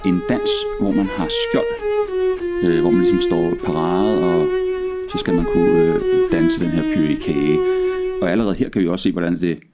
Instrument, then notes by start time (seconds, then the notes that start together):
viola
0.00 G#4
0.91 A#4
1.05 B4
1.20 A#4
1.78 G#4
2.07 F#4
2.38 F4
3.59 F#4
5.09 G#4
5.26 A4
5.41 G#4
5.99 F#4
6.29 E4
6.61 D#4
7.20 F#4